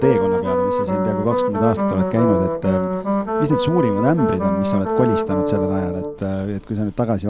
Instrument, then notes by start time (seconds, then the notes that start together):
bassoon
0.00 A#3
0.43 B3
0.86 F#3
1.27 B3
1.53 A3
1.75 G3
1.96 F#3
2.14 E3
2.62 F#3
3.03 G3
3.25 A3
3.48 B3
4.16 A3
4.38 G3
4.83 A3
5.26 D3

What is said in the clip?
teekonna peale, mis sa siin peaaegu kakskümmend aastat oled käinud, et äh, mis need suurimad ämbrid on, mis sa oled kolistanud sellel ajal, et, et kui sa nüüd tagasi